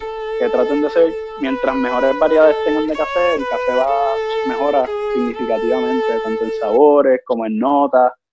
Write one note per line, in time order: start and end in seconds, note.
0.00 1.44 A4
1.44 2.40 B4
2.40 2.89 A4
2.94 3.38 C#5
3.38 3.86 B4
3.87 4.84 A4
4.85 5.34 G#4
5.34 6.77 A4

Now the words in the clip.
que traten de ser, mientras mejores variedades tengan de café, el café va mejora significativamente, tanto en sabores como en notas,